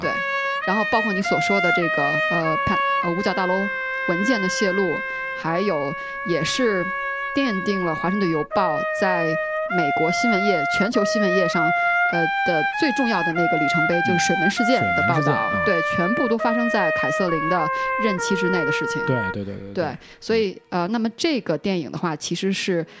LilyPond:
\new Staff \with { instrumentName = "trumpet" } { \time 4/4 \tempo 4 = 99 cis''4 dis''4 f''4 dis''4 | cis''4 c''2.~ | c''4 cis''2.~ | cis''2 dis''2 |
f''2 dis''4 f''4 | g''4 gis''4 f''4 g''4 | f''4 d''2 dis''4~ | dis''8 cis''8 c''4 ais'2 | }